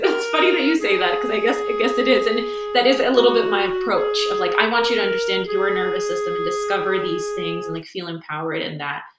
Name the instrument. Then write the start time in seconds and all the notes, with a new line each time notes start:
clarinet
0.00 A#4
0.78 G#4
3.12 F#4
3.92 G#4
4.69 A#4
5.45 G#4